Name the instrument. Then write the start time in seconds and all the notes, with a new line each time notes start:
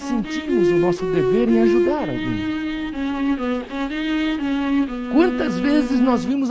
viola
0.00 C#4
0.24 D#4
0.47 F4
0.98 F#4
1.48 F4
1.97 D#4
2.92 C#4
3.37 B3
3.70 C#4
3.89 D#4
4.38 C#4
4.87 B3